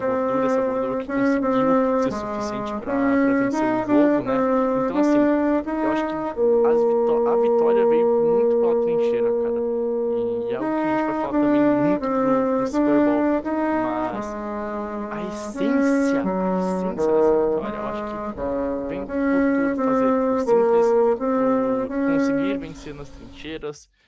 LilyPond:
\new Staff \with { instrumentName = "bassoon" } { \time 4/4 \tempo 4 = 85 c'4. cis'8 c'4 gis4 | cis'4 dis'8 d'8 c'4 d'4 | dis'4 ais2.~ | ais2. dis'4 |
d'4 c'4 d'4 dis'4 | gis2 cis'4 fis4 | dis4 gis4 cis4 cis'4 | c'4 ais4 c'4 cis'4 | }